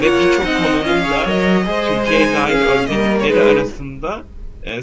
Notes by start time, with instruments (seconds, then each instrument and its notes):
0.00 cello A#3, viola F4, violin C#5 F#5
0.41 cello C4, viola D#4, violin D#5
0.82 cello C#4, viola F4, violin F5
1.02 viola G#4, violin C#5
1.25 cello F#3, viola A#4, violin D#5
1.64 cello G#3, viola G#4, violin C5
2.05 viola D#4, violin G#5
2.46 cello C#4, viola C#4, violin G#4 F5
2.86 cello G3, viola A#3, violin A#4 D#5
3.19 violin C#5
3.27 cello G#3, viola D#4, violin G#4 B4